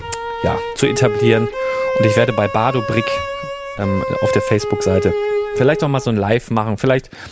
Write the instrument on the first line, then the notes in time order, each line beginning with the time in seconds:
violin
0.00 A#4
0.79 G#4
1.53 C5
2.28 C#5
3.81 C5
4.58 G#4